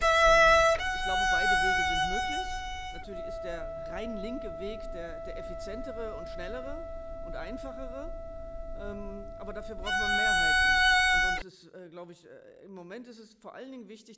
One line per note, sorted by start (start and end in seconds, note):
0.01 0.77 E5
0.79 3.03 F#5
3.03 9.86 E5
9.86 11.38 F#5